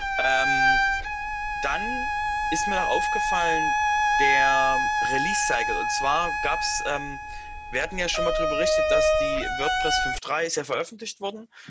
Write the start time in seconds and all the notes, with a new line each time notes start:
0.00 G5
1.03 G#5
8.14 D#5
9.40 F#5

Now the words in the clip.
Ähm, dann ist mir noch aufgefallen, der Release-Cycle. Und zwar gab es ähm, wir hatten ja schon mal darüber berichtet, dass die WordPress 5.3 ist ja veröffentlicht worden